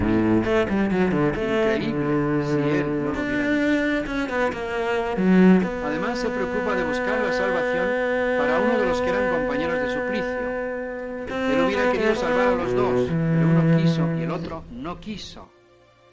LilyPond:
\new Staff \with { instrumentName = "cello" } { \time 4/4 \tempo 4 = 133 a,4 a8 g8 fis8 d8 a4 | d2. d'4~ | d'4 cis'8 b8 ais4. fis8~ | fis8 b2.~ b8~ |
b1~ | b1~ | b4 c'4 b8 a8 b4 | b,4 e2. | }